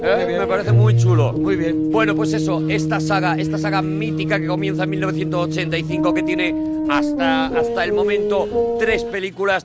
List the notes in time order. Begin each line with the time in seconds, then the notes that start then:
0.00 A#3
0.66 A#2
1.32 D#3
5.89 D#4
6.87 D4
7.16 C4
7.51 A#3
7.85 G#3
8.51 A#3